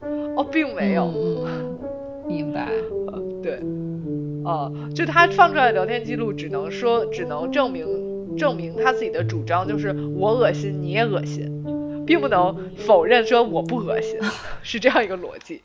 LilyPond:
\new Staff \with { instrumentName = "tuba" } { \time 4/4 \tempo 4 = 134 d'4 cis'4 b8 a8 b4 | cis'4 d'4 a8 g8 fis4 | e4 d2~ d8 g8~ | g8 a4 d4 g4 a8 |
b8 c'4 g4 e4 a8~ | a8 a,4 d2~ d8~ | d2 d'4 gis8 e8 | fis8 gis8 a4 e4 a4 | }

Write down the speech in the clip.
哦，并没有，嗯嗯，明白，对，哦，就他放出来的聊天记录只能说只能证明证明他自己的主张就是我恶心你也恶心。并不能否认说我不恶心，是这样一个逻辑。